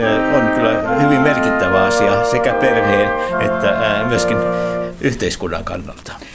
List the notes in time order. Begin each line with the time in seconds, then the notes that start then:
0.00 C4 D#4 G4 D#5
0.82 A3 C4 F4 F5
1.23 D#5
1.65 A#3 D5
2.47 D#3 G4 C5
3.28 F3 A3 F4
4.10 A#2 F3 D5